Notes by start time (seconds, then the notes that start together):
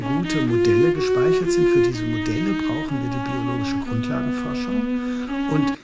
0.01 C#4
0.24 D#4
0.49 F4
0.95 F#4
1.44 F4
1.93 D#4
2.88 C#4
3.85 B3
5.28 C#4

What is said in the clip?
gute Modelle gespeichert sind. Für diese Modelle brauchen wir die biologische Grundlagenforschung. Und